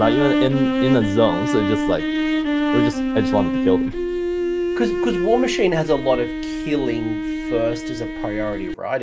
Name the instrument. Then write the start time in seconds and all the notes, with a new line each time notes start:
viola
0.00 D4
0.51 C4
1.00 D4
1.98 D#4
2.44 D4
2.92 C4
3.93 F4
5.85 D#4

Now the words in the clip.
Not even in in a zone, so just like we just I just wanted to kill them because because War Machine has a lot of killing first as a priority, right?